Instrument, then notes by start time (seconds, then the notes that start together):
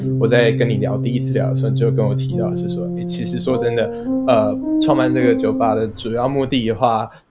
tuba
0.00 C3
2.31 F3
3.49 A#3
4.05 C4
4.62 D#4
5.18 C4